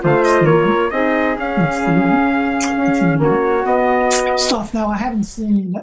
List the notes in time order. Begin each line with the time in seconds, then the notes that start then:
0.00 A3 F4 C5 F5
0.24 D#5
0.43 A#3 A#4 C#5
0.90 C4 D#4 G#4 D#5
1.36 C#4 F5
1.80 C#3
2.76 C#4
3.18 A#3 F#4 C#5
3.62 B3 D#5